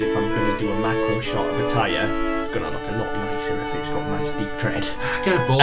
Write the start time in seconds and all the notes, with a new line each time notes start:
0.00 A3 C#4 E4 A4
0.29 D4 B4
0.60 E4 A4 C#5
1.23 B3 D4 G#4 D5
1.86 C#4 E4 A4 E5
2.46 D4 F#5
3.71 D3
4.33 D4
4.94 B3 B4 G#5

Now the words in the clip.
if I'm going to do a macro shot of a tyre, it's going to look a lot nicer if it's got nice deep tread. Get a ball